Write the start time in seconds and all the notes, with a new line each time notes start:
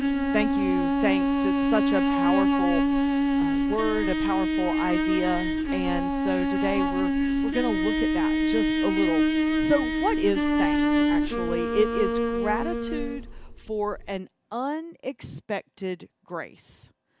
0.00 C#4
3.77 D#4
5.65 C#4
7.52 D#4
10.34 D4
11.30 A#3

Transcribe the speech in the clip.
Thank you, thanks. It's such a powerful uh, word, a powerful idea, and so today we're we're going to look at that just a little. So, what is thanks? Actually, it is gratitude for an unexpected grace.